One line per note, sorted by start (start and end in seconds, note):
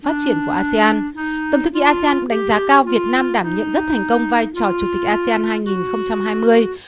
0.03 1.13 D4
1.13 1.70 D#4
1.72 2.27 F4
2.27 2.83 G4
2.83 3.40 F4
3.40 4.53 D#4
4.53 5.62 F4
5.62 6.76 F#4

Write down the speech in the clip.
phát triển của ASEAN. Tổng thư ký ASEAN cũng đánh giá cao Việt Nam đảm nhiệm rất thành công vai trò Chủ tịch ASEAN 2020